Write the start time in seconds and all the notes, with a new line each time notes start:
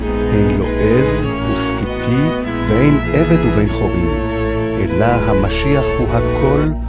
0.00 G#2 B3 D#4 G#4
0.61 G#3 D#4 G#4 B4
1.22 A#3 C#4 C#5
1.42 F#4
1.80 B3 D#5
2.44 G#3 E4 E5
3.03 E3 E4 G#4
3.66 A3 A4 C#5
4.87 G#3 B4
5.45 A3 A4 C#5
6.06 D#4 F#4 B4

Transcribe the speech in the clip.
אין לועז וסקיתי ואין עבד ובן חורין, אלא המשיח הוא הכל